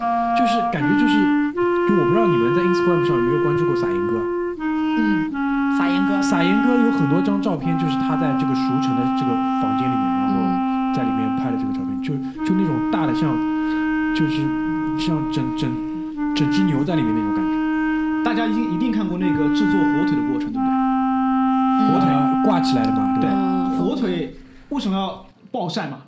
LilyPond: \new Staff \with { instrumentName = "clarinet" } { \time 4/4 \tempo 4 = 79 ais4 d'4 f'2~ | f'2 dis'4 cis'4~ | cis'2 c'2~ | c'1~ |
c'16 dis'2.~ dis'8.~ | dis'4~ dis'16 d'4 dis'4.~ dis'16~ | dis'4~ dis'16 d'4.~ d'16 c'4~ | c'1 | }